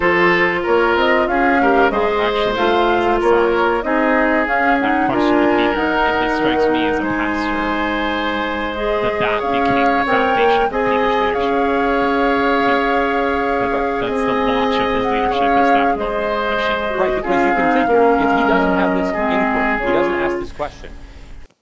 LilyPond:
<<
  \new Staff \with { instrumentName = "flute" } { \time 4/4 \tempo 4 = 94 c''4 cis''8 dis''8 f''4 dis''4 | f''4 cis''4 dis''4 f''8 fis''8 | gis''4 fis''2 gis''4~ | gis''4.~ gis''16 dis''4 f''4 g''16~ |
g''8. gis''4 f''2~ f''16~ | f''2 gis''4. fis''8 | f''4 dis''2 f''4~ | f''4 dis''2 cis''4 | }
  \new Staff \with { instrumentName = "oboe" } { \time 4/4 a'4 ais'4 gis'8 ais'8 c''4~ | c''4 ais'4 gis'2 | ais'2. c''4~ | c''2~ c''8. cis''4~ cis''16~ |
cis''8. dis''4 cis''2~ cis''16~ | cis''2 dis''2 | cis''4 c''2 gis'4 | ais'2 gis'2 | }
  \new Staff \with { instrumentName = "clarinet" } { \time 4/4 f'2~ f'8 g'8 gis'4 | f'2 dis'4 cis'8 dis'8 | f'4 dis'2.~ | dis'4.~ dis'16 gis'2 ais'16~ |
ais'8. gis'2.~ gis'16~ | gis'1~ | gis'2~ gis'8 fis'8 f'8 dis'8 | cis'2 c'4 f'4 | }
  \new Staff \with { instrumentName = "bassoon" } { \time 4/4 f4 ais8 c'8 cis'4 gis4 | a4 ais4 c'4 cis'4 | d'4 dis'4 dis4 gis4~ | gis2~ gis8. cis'4 c'16~ |
c'16 ais8 c'4 cis'2~ cis'16~ | cis'2 c'2 | cis'4 gis2 cis'8 c'8 | ais8 gis8 fis4 gis4 cis4 | }
>>